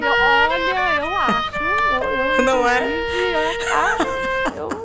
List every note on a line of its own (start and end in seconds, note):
0.00 0.49 A#4
0.49 0.74 C5
0.75 1.00 D5
1.01 1.51 D#5
1.51 2.00 D5
2.00 2.50 C5
2.50 4.00 A#4
4.03 4.49 C5